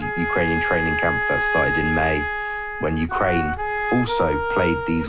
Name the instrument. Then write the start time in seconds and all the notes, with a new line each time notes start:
oboe
0.00 G#4
3.08 F#4
3.56 G#4
4.07 A#4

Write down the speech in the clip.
Ukrainian training camp that started in May, when Ukraine also played these